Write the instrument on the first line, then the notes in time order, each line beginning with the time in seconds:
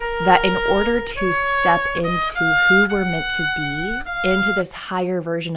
oboe
0.00 A#4
1.15 C#5
2.03 D#5
2.34 F5
2.88 F#5
4.05 F5